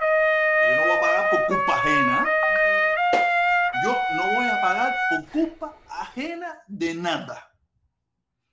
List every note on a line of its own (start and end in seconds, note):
0.00 1.50 D#5
1.50 2.24 C#5
2.24 2.96 D#5
2.96 3.71 F5
3.72 5.22 F#5